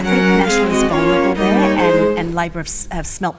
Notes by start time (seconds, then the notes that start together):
0.00 F#3 C#4 A#4 F#5
0.44 G#3 C4 G#4 F5
0.70 F#4 D#5
0.90 A#3 C#4 F4 C#5
1.35 G3 A#3 D#4 D#5
1.60 C#5
1.77 G#3 C5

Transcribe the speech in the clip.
think National is vulnerable there, and, and Labor have, have smelt